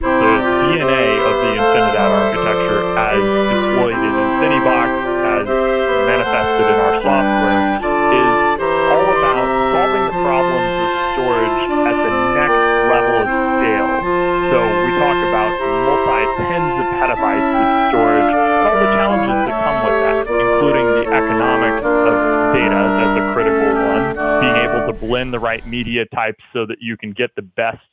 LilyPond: <<
  \new Staff \with { instrumentName = "flute" } { \time 4/4 \tempo 4 = 77 c''8 d''8 e''4 f''8 e''8 d''4~ | d''4 c''4. d''8 e''4 | fis''4 g''4 a''4 ais''8. c'''16 | ais''8 a''2.~ a''8 |
g''2 a''2 | ais''4 a''4. g''8 f''4 | e''8 f''16 g''16 e''4 d''4 cis''4 | d''4 e''2 d''4 | }
  \new Staff \with { instrumentName = "oboe" } { \time 4/4 g'4 c''2. | b'4 g'2 c''4~ | c''4 b'4 d''4 c''8 d''8 | e''4 c''2 d''4~ |
d''4 c''2.~ | c''2 e''4. d''8~ | d''8 cis''16 b'16 cis''4 d''8 ais'8 a'8 g'8 | f'4 ais'4 a'8 g'8 fis'4 | }
  \new Staff \with { instrumentName = "clarinet" } { \time 4/4 e'8 f'8 g'4 a'2 | g'8 f'8 e'4. f'8 g'4 | a'4 d'4 f'4 g'4~ | g'4 f'2.~ |
f'4 e'4 f'2 | g'4 f'4 e'4 f'8 a'8 | ais'8 e'8 a'8 g'8 f'4 e'4 | d'2 cis'4 a4 | }
  \new Staff \with { instrumentName = "bassoon" } { \time 4/4 c4 c'8 b8 a8 g8 f4 | g4 c2 c'8 b8 | a4 g4 d4 e4 | c4 f4 f'8 e'8 d'8 c'8 |
ais4 c'4 f2 | e'4 f'4 cis'4 d'4 | g4 a4 ais4 a4 | ais8 a8 g4 a4 d4 | }
>>